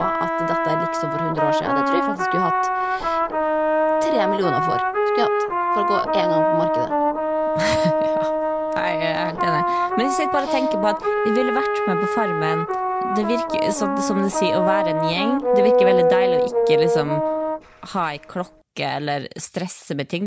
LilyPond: \new Staff \with { instrumentName = "trombone" } { \time 4/4 \tempo 4 = 109 e'2~ e'8 dis'8 cis'4 | fis'4. e'8 dis'2 | fis'4 gis'4 f'4 dis'4~ | dis'8 d'8 dis'2.~ |
dis'4 f'4 fis'4 dis'4 | gis'2. fis'4 | e'8 dis'8 cis'4 dis'4. cis'8 | b2 ais4 dis'4 | }